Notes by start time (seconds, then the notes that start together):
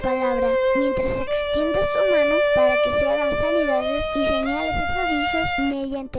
0.00 C5
1.26 D5
3.81 D#5
4.45 F5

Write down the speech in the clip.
palabra, mientras extiende su mano para que se hagan sanidades y señales y prodigios mediante